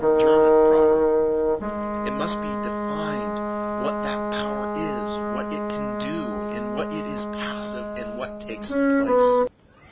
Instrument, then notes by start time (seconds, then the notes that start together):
bassoon
0.00 D#3
1.60 G#3
8.68 C#4
9.05 B3